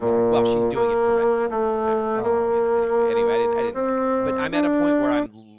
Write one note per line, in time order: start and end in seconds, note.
0.00 0.74 A#2
0.74 1.49 A#3
1.50 2.23 A3
2.23 3.73 A#3
3.73 4.48 C4
4.52 5.26 D4